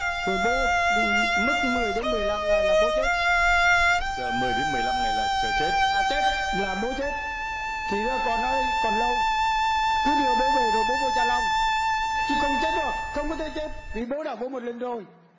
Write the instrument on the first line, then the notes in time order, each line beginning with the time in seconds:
violin
0.00 F5
2.02 D#5
3.02 F5
4.00 G5
7.01 A5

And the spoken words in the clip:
rồi bố mất 10 đến 15 ngày là bố chết. Chờ 10 đến 15 ngày là chờ chết. Là chết là bố chết. Thì đó còn nói còn lâu. Cứ đưa bố về rồi bố vô cha long. Chứ không chết được không có thể chết vì bố đã vô một lần rồi.